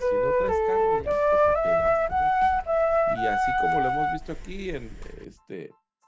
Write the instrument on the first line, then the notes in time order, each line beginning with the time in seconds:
flute
0.00 B4
0.48 A4
1.05 D5
1.54 E5
2.09 F#5
2.65 E5
3.15 F#5